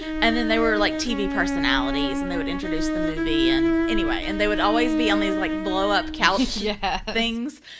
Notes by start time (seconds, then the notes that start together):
0.00 D#4
1.07 C#4
2.62 D#4
3.15 E4
4.21 D#4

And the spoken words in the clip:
And then they were like tv personalities and they would introduce the movie. And anyway and they would always be on these like blow up couch Yes. things.